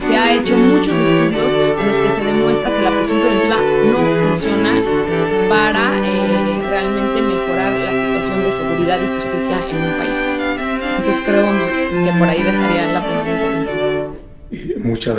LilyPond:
<<
  \new Staff \with { instrumentName = "violin" } { \time 4/4 \tempo 4 = 136 fis'8 gis'8 a'4 cis''4 d''4 | e''4 d''2 cis''4 | b'2 a'2~ | a'4 b'2 e''4~ |
e''1~ | e''2 g''4. f''8 | e''8 f''8 g''2 a''4 | g''8 f''8 e''8 d''8 e''4 d''4 | }
  \new Staff \with { instrumentName = "violin" } { \time 4/4 d'8 e'8 fis'4 g'4 a'4~ | a'2 b'4 a'4~ | a'4 gis'4 e'4 fis'8 g'8 | a'4 g'2.~ |
g'1~ | g'1~ | g'4 c''2. | b'4 a'2. | }
  \new Staff \with { instrumentName = "viola" } { \time 4/4 b4 cis'8 d'8 e'4 fis'4 | g'4 fis'4 e'2 | fis'4 e'8 d'8 cis'4 d'4~ | d'2. c'4~ |
c'1~ | c'2 d'2 | c'8 d'8 e'8 f'8 g'8 e'8 f'8 e'8 | d'4. cis'16 b16 cis'4 fis'4 | }
  \new Staff \with { instrumentName = "cello" } { \time 4/4 b4 fis4 e4 d4 | cis4 d4 gis4 a4 | d4 e4 a,4 d8 e8 | fis8 d8 g2 c'4~ |
c'4 c2. | c'2 b2 | c'4. d'8 e'8 c'8 f4 | g4 a2 d4 | }
>>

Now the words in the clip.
se ha hecho muchos estudios en los que se demuestra que la prisión preventiva no funciona para eh, realmente mejorar la situación de seguridad y justicia en un país. Entonces creo que por ahí dejaría la primera intervención. Muchas